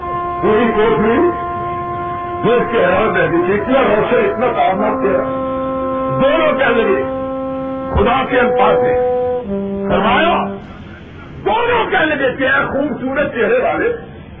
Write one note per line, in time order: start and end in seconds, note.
0.00 3.53 F4
3.55 4.72 E4
4.72 8.25 C4
8.28 9.43 B3
9.43 10.60 G3